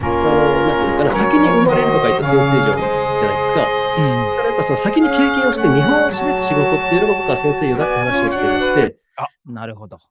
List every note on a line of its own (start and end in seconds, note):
0.00 0.82 A#3
0.00 1.66 C#4
0.00 1.10 F4
0.00 1.13 A#4
0.82 1.09 G#3
1.10 1.41 F#3
1.10 1.65 A#4
1.10 1.68 C#5
1.41 1.66 F3
1.66 2.21 D#3
1.66 2.22 F#4
1.66 2.22 C5
1.66 2.21 D#5
2.21 2.76 C#3
2.21 5.55 G#4
2.21 2.77 C#5
2.21 2.76 F5
2.76 5.01 G#3
2.76 5.00 C5
2.76 4.98 D#5
5.00 5.54 C#4
5.00 7.78 C#5
5.00 5.56 F5
5.54 5.82 A3
5.54 6.11 C#4
5.54 6.12 F#5
5.86 6.09 G#3
6.09 7.76 F#3
6.09 8.06 F#4
6.09 7.79 A5
7.78 8.05 B3
7.78 8.06 D5
7.78 8.31 G#5
8.05 8.33 C#4
8.05 8.34 F4
8.05 8.58 C#5
8.31 8.88 D4
8.31 8.88 F#4
8.31 8.86 F#5
8.58 8.86 B4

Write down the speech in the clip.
あの、なんていうのかな、先に生まれると書いて先生業じゃないですか。うんうんだからやっぱその先に経験をして見本を示す仕事っていうのが僕は先生業だって話をしていまして、あ、なるほど。